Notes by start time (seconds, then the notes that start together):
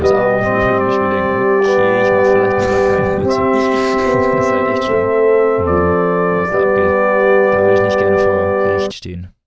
0.00 G3 B3 G4 D#5
0.41 C4
0.79 D5
1.64 B3
3.23 C4 E5
4.04 B3
4.87 A3 A4
5.65 F3 D5
6.50 G3 B3 G4